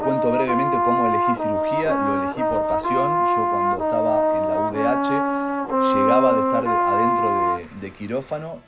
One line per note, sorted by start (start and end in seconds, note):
0.00 0.47 D#4
0.47 1.37 F4
1.37 1.85 D#4
1.87 2.35 C#4
2.35 2.83 D#4
2.83 3.78 F4
3.78 4.73 D#4
4.73 5.68 C#4
5.70 6.65 C4
6.65 7.60 F4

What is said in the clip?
cuento brevemente cómo elegí cirugía, lo elegí por pasión. Yo cuando estaba en la UDH llegaba de estar adentro de, quirófano